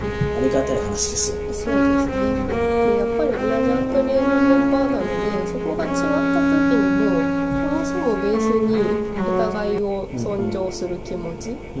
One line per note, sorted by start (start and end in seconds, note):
0.01 1.66 G#3
1.66 2.07 C#4
2.08 2.49 C4
2.51 3.34 A#3
3.35 4.17 C4
4.17 4.99 C#4
4.99 5.82 G#3
5.84 8.33 C#4
8.33 8.75 A3
8.76 9.17 G#3
9.17 9.78 F#3